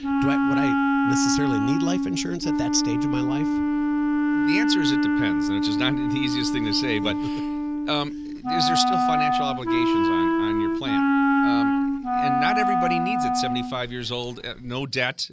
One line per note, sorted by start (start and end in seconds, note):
0.00 2.39 C#4
2.39 8.39 D4
8.42 9.62 B3
9.62 10.82 E4
10.82 12.01 C#4
12.01 13.81 B3